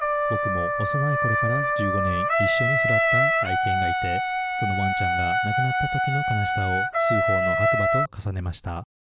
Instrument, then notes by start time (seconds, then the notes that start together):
trumpet
0.00 D5
2.29 E5
3.45 F#5
6.93 E5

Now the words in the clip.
僕も幼い頃から15年一緒に育った愛犬がいて、そのワンちゃんが亡くなった時の悲しさを数法の白馬と重ねました。